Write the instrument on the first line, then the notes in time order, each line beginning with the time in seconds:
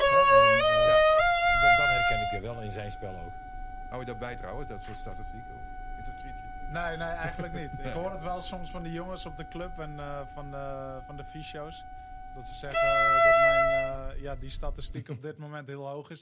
violin
0.00 C#5
0.60 D#5
1.19 F5
2.40 F#5
12.73 E5